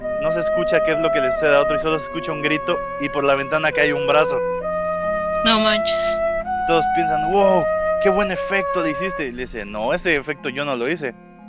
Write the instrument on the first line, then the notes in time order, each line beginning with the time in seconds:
flute
0.00 D#5
0.91 E5
1.36 D#5
1.88 C#5
3.70 B4
4.61 D#5
5.50 E5
6.44 F#5
7.37 D#5
8.33 C#5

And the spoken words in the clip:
no se escucha qué es lo que le sucede a otro y solo se escucha un grito y por la ventana cae un brazo. No manches. Y todos piensan, wow, qué buen efecto le hiciste. Y le dice, no, ese efecto yo no lo hice.